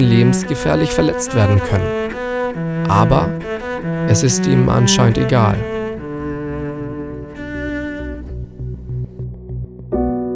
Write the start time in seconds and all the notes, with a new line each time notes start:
0.00 F#3
0.44 B3
1.26 C4
1.58 B3
1.68 A3
2.12 B3
2.54 E3
3.43 A3
3.60 B3
3.82 E3
4.27 F#3
4.69 G3
5.12 A3
5.33 G3
5.55 A3
5.97 D3
7.35 D4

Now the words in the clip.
lebensgefährlich verletzt werden können. Aber Es ist ihm anscheinend egal.